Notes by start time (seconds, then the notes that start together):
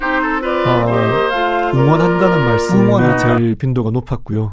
0.00 C4 D#4 G4 C5
0.22 A4
0.40 F4 B4 D5
0.86 G4 C5 D#5
1.10 A#3
1.29 A3 F4 F5
1.74 A#3 A#4 D5
2.96 B3 D#4 F#4 D#5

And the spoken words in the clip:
어, 응원한다는 말씀이 응원한다. 제일 빈도가 높았고요.